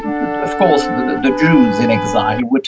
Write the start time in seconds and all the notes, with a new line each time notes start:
0.00 D4 A4 F#5
0.60 C4
1.23 B3 B4 G#5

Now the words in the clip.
of course, the, the, Jews in exile would